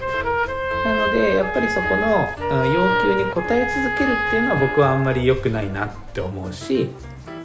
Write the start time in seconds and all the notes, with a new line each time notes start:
0.00 C5
0.23 A#4
0.47 C5
1.41 G#4
2.39 A#4
3.36 G#4